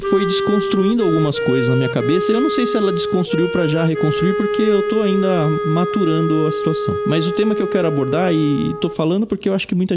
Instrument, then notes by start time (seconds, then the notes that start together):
clarinet
0.01 G4
0.96 G#4
1.32 A#4
1.96 G#4
3.26 A#4
3.91 G#4